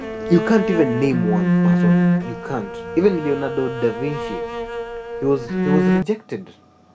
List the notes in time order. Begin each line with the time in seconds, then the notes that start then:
0.00 A3
1.12 F3
2.21 A#3
5.48 F#3